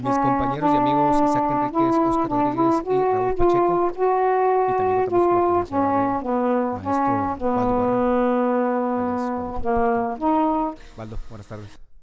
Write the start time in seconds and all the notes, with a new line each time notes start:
0.00 C#4
0.57 D4
1.71 E4
2.27 D4
2.54 E4
2.83 F#4
3.34 F4
3.95 F#4
5.07 F4
5.67 C#4
6.22 B3
6.80 C#4
7.37 B3
9.60 A#3
10.18 D#4